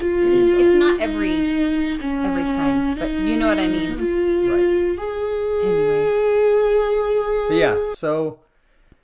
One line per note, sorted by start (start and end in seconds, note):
0.00 0.99 F4
0.99 1.99 D#4
2.00 2.95 C#4
2.95 3.95 D#4
3.98 4.98 F4
4.98 7.95 G#4